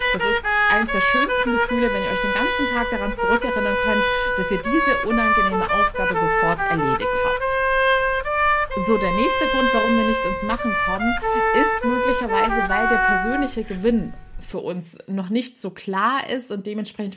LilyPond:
\new Staff \with { instrumentName = "oboe" } { \time 4/4 \tempo 4 = 142 b'8 ais'8 gis'4 cis''4 b'8 ais'8 | b'2.~ b'8 ais'8 | b'2. cis''4 | d''4 a'8 d''8 b'8 a'4 g'8 |
a'8 b'4 c''2 d''8~ | d''8 c''2.~ c''8~ | c''4 d''4 f''8 a'4. | b'4 a'8 g'8 fis'2 | }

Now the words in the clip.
Das ist eins der schönsten Gefühle, wenn ihr euch den ganzen Tag daran zurückerinnern könnt, dass ihr diese unangenehme Aufgabe sofort erledigt habt. So, der nächste Grund, warum wir nicht ins Machen kommen, ist möglicherweise, weil der persönliche Gewinn für uns noch nicht so klar ist und dementsprechend